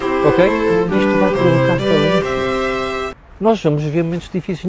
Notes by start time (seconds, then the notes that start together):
0.00 C4 E4 G4 C5
0.22 B3
0.45 A3 A4
0.69 F3
0.87 G3 D4 G4 B4
1.34 C3 E4 C5
1.76 G3 G4 B4 D5
2.22 C4 C5 E5